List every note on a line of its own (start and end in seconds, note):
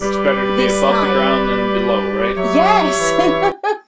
0.00 2.34 G3
0.00 3.51 G4
0.00 2.35 B4
0.00 2.35 D5
2.35 2.95 F#3
2.35 3.52 C#5
2.35 3.52 E5
2.97 3.52 E3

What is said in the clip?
It's better to be above the ground than below, right? Yes.